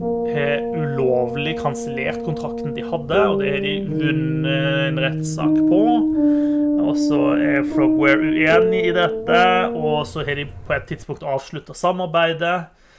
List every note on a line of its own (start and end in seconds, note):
0.00 3.08 A#3
3.12 3.87 G3
3.87 5.40 D#3
5.40 6.15 D#4
6.15 7.69 D4
7.70 8.47 D#4
8.49 9.26 A3
9.26 10.02 A#3